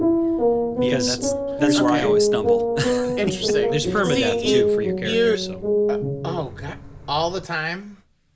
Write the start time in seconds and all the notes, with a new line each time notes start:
0.00 E4
0.38 A#3
0.76 B3
1.22 C#4
1.59 D4
2.01 G#3
2.43 A#3
2.83 B3
3.22 F#3
3.42 G#3
3.61 A#3
3.84 F#3
4.04 B3
4.23 A#3
4.44 G#3
4.83 F#3
5.62 G#3
6.01 C#3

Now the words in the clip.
Yeah, Because that's that's there's- where I always stumble. Interesting. There's permadeath See, you- too for your you- characters, so Oh god. All the time?